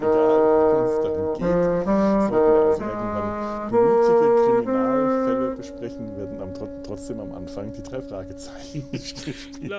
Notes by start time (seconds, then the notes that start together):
0.00 D#3
1.40 F3
1.85 G3
2.30 D#3
2.79 G#3
3.71 A#3
4.64 C4
5.56 C#4